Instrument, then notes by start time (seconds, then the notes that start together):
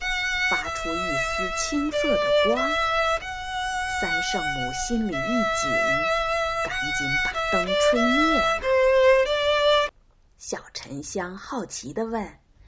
violin
0.00 F#5
0.64 E5
1.91 D5
2.55 E5
3.21 F#5
5.12 E5
6.69 F#5
7.34 E5
7.67 D5
7.95 E5
8.62 C5
9.25 D5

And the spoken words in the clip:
发出一丝青色的光。三圣母心里一紧，赶紧把灯吹灭了。小沉香好奇的问